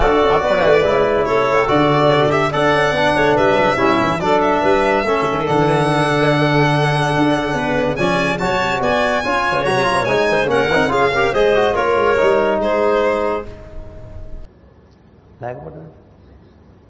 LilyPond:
<<
  \new Staff \with { instrumentName = "violin" } { \time 4/4 \tempo 4 = 143 d''2. cis''4 | d''4. e''8 fis''2 | e''2 d''8 e''4.~ | e''4 fis''2.~ |
fis''2. gis''4 | a''4 gis''2 ais''4 | gis''4 fis''4 f''4 dis''4 | cis''2 c''2 | }
  \new Staff \with { instrumentName = "clarinet" } { \time 4/4 a'4 b'2 a'4~ | a'2 d''4. cis''8 | b'4 e'4 a'4 b'4 | a'1~ |
a'2 b'4 d''4 | cis''4 d''4 cis''2~ | cis''8 c''8 ais'4 gis'8 ais'8 c''4 | ais'2 gis'2 | }
  \new Staff \with { instrumentName = "trombone" } { \time 4/4 fis'2 e'2 | fis'4. g'8 a'4 d'4~ | d'4 cis'4 d'2 | cis'4 d'2.~ |
d'2. cis'4 | fis'2 f'4 fis'8 f'8 | dis'4 cis'8 dis'8 f'8 g'8 gis'8 fis'8 | f'4 dis'2. | }
  \new Staff \with { instrumentName = "tuba" } { \time 4/4 d'8 cis'8 b8 a8 gis4 a4 | d2 d'8 cis'8 b8 a8 | g8 fis8 g8 e8 fis4 g4 | a4 d2.~ |
d4 d'4 b4 f4 | fis4 b4 cis'4 fis4 | gis4 ais8 c'8 cis'4 gis4 | ais8 gis8 g4 gis2 | }
>>